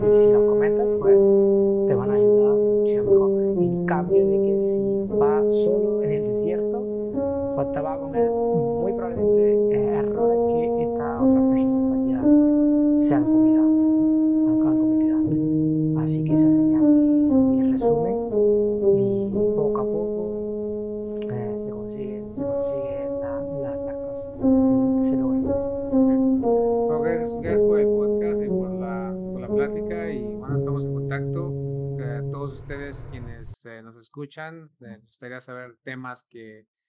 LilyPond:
\new Staff \with { instrumentName = "tuba" } { \time 4/4 \tempo 4 = 59 gis4 g4 gis4 g8 f8 | g4 gis2 cis'4 | ais4 gis4 ais4 c'4 | d'4 dis'2 dis4 |
dis'8 d'8 c'8 ais8 gis8 g8 gis4~ | gis2 cis'2 | c'4 cis'8 c'8 ais4 gis4 | fis4 gis4 cis2 | }